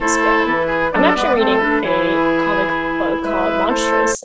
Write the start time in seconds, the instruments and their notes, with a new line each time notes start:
0.00 bassoon A3, clarinet E4, oboe A4, flute C5
0.46 bassoon E3, flute B4
0.66 oboe G#4
0.92 bassoon F#3, clarinet D4, oboe A4, flute D5
1.15 bassoon G#3, clarinet B3, oboe B4
1.36 bassoon A3, clarinet C4, oboe A4, flute C5
1.58 clarinet D4, flute B4
1.82 bassoon E3, clarinet E4, oboe G#4
3.23 bassoon G#3, oboe B4, flute E5
3.68 bassoon A3, oboe A4, flute C5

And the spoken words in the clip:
expand. I'm actually reading a comic book called Monstress,